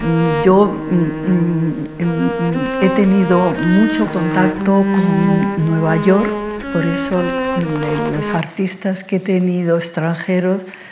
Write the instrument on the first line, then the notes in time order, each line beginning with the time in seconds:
cello
0.00 A#3
0.49 D#3
2.03 A#3
2.53 C4
3.04 A#3
3.55 D#4
4.05 D#3
4.56 G3
5.58 G#3
6.61 C#4
7.13 C4
7.62 A#3
8.15 G#3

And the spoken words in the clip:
yo mm, he tenido mucho contacto con Nueva York, por eso los artistas que he tenido extranjeros